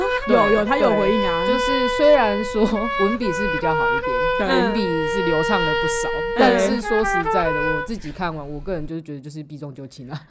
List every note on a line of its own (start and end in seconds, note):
0.00 0.20 B4
0.20 0.63 C#5
0.65 2.74 B4
2.74 3.17 C#5
3.21 3.62 B4
3.62 4.01 A#4
4.01 4.44 B4
4.48 6.82 A#4
6.82 7.02 G#4
7.02 7.23 G4
7.24 7.44 A4
7.44 7.86 B4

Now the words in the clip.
对有有他有回应啊，就是虽然说文笔是比较好一点， 对。文笔是流畅了不少，但是说实在的，我自己看完，我个人就是觉得就是避重就轻啦。